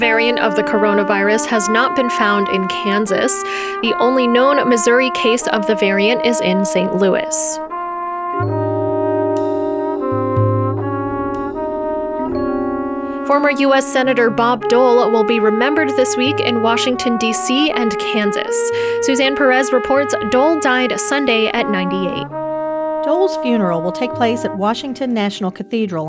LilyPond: \new Staff \with { instrumentName = "trombone" } { \time 4/4 \tempo 4 = 78 d'2 f'2 | g'4 f'2 dis'4~ | dis'2 f'4 dis'4~ | dis'4 c'4 cis'4 dis'4 |
cis'2. gis'4~ | gis'2 fis'4 gis'4 | ais'4 gis'2. | cis'4 dis'2. | }